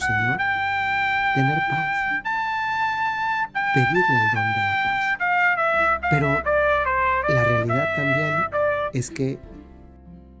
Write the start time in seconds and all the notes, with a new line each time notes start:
0.00 F#5
0.38 G5
2.24 A5
3.54 G5
3.94 A5
4.35 G5
5.19 F5
5.56 E5
6.02 F5
6.22 E5
6.45 D5
6.85 C5
7.23 D5
7.68 E5
8.52 D5